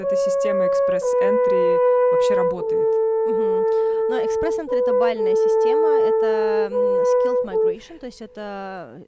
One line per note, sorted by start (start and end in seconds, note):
0.00 1.01 C#5
1.01 2.56 B4
2.58 4.65 A4
4.67 5.15 B4
5.15 6.71 A4
6.71 7.48 B4
7.51 7.77 A4